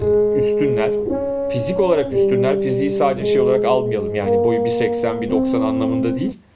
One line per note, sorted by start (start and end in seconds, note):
0.00 1.05 G#3
1.08 2.11 C#4
2.11 3.16 G3
3.18 4.23 G#3
4.23 5.28 A#3
5.28 6.33 C4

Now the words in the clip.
üstünler. Fizik olarak üstünler. Fiziği sadece şey olarak almayalım. Yani boyu 1.80 1.90 anlamında değil.